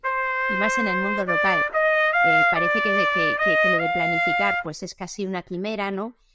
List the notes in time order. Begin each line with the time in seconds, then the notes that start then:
0.03 C5
1.27 D5
1.73 D#5
2.12 F5
2.55 D5
3.38 D#5
3.79 F5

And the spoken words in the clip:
y más en el mundo local, parece que, que, lo de planificar pues es casi una quimera, ¿no?